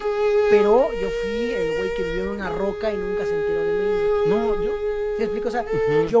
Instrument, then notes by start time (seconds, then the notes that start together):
viola
0.00 G#4
0.79 A#4
2.43 G#4
5.66 A4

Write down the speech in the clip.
pero yo fui el güey que vivió en una roca y nunca se enteró de Maniac. No, yo. ¿Sí me explico? O sea, yo